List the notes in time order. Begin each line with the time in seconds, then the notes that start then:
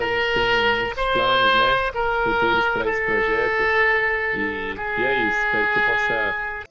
0.00 A#4
0.96 C5
1.94 A#4
2.84 A4
4.77 G#4